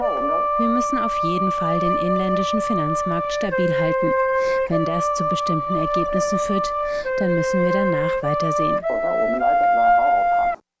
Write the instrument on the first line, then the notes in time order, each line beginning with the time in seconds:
flute
0.00 D5
3.50 C5
4.70 D5
7.04 C5
8.21 D5
8.81 E5
9.39 F5